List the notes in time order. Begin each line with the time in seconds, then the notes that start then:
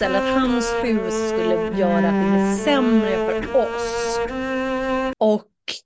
0.02 C4
0.45 A#3
0.86 A3
1.71 G3
2.57 A3
3.44 A#3
4.29 C4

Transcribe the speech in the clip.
Eller att hans hus skulle göra att det blir sämre för oss. Och